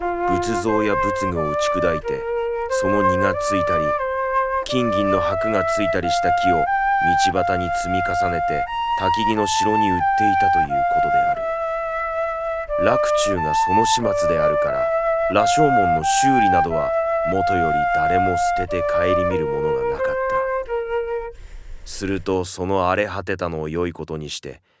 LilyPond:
\new Staff \with { instrumentName = "flute" } { \time 4/4 \tempo 4 = 90 f'4 c''4 d''4 ais'4 | c''4 d''4 c''4 d''4 | e''4 f''4 g''4 f''4~ | f''4 ais''4 a''4 g''4 |
f''4 e''2 d''4 | a''4 d''4 e''4 f''4 | g''4 e''4 f''2 | d''4 ais'4 c''4 ais'4 | }